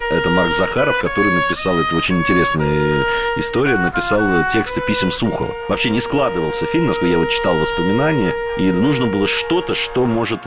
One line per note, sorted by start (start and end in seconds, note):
0.00 0.76 A#4
0.76 1.02 B4
1.05 1.56 C#5
1.56 2.08 D#5
2.09 2.58 C#5
2.58 3.62 A#4
3.64 3.90 F#4
3.92 4.17 F4
4.17 4.66 F#4
4.66 5.18 B4
5.23 10.18 A#4